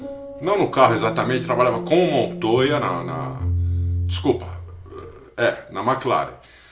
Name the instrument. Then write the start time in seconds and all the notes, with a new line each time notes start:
tuba
0.00 C#4
0.81 E3
1.69 F3
2.55 C3
3.37 F2